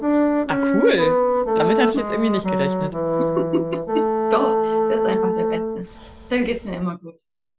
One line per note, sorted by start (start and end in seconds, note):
0.00 0.46 D4
0.46 0.95 C#4
0.97 1.45 B3
1.45 1.93 A3
1.94 2.43 G#3
2.43 2.91 F#3
2.91 3.86 E3
3.86 5.79 A3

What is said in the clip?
Ah, cool. Damit hatte ich jetzt irgendwie nicht gerechnet. Doch, das ist einfach der Beste. Dann geht's mir immer gut.